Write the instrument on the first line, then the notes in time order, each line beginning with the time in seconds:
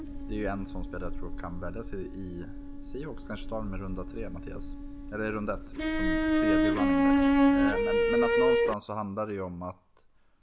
viola
0.00 C#4
5.79 D#4
6.77 C#4
7.72 A#4